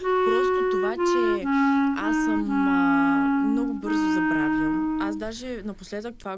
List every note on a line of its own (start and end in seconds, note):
0.00 0.93 F#4
0.95 1.40 F4
1.40 1.97 C#4
1.97 2.44 D#4
2.44 3.82 C#4
3.82 5.22 D#4